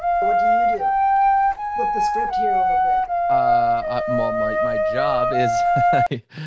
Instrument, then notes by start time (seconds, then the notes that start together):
flute
0.00 F5
0.78 G5
1.56 G#5
2.29 F#5
3.07 F5
3.81 D#5
5.32 F5